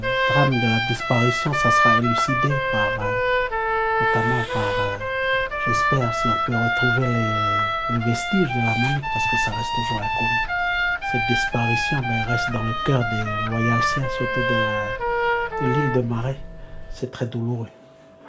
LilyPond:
\new Staff \with { instrumentName = "oboe" } { \time 4/4 \tempo 4 = 120 c''4 g''4 e''4 d''4 | e''8 d''8 c''4 b'4 a'4~ | a'4 b'4 c''4 d''4 | e''4 f''4 e''2 |
f''4 g''4 a''4 ais''4 | a''4 f''4 g''4 gis''4 | g''8 f''8 dis''4 f''8 dis''8 d''4 | c''2 ais'4 a'4 | }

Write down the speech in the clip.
drame de la disparition, ça sera élucidé par, euh, notamment par, euh, j'espère si on peut retrouver les, les vestiges de la Monique parce que ça reste toujours inconnu. Cette disparition mais, reste dans le cœur des loyalciens, surtout de la- de l'île de Marais. C'est très douloureux.